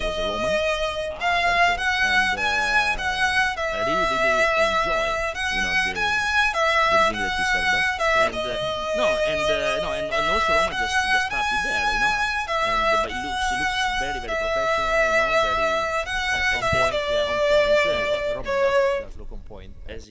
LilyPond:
\new Staff \with { instrumentName = "violin" } { \time 4/4 \tempo 4 = 101 dis''2 f''4 fis''4 | gis''4 fis''4 e''2~ | e''4 fis''4 gis''4 e''4 | fis''4. e''8 dis''2~ |
dis''4 e''4 fis''4 gis''4~ | gis''4 e''4 fis''2 | e''2. fis''4 | e''8 d''2~ d''8 cis''4 | }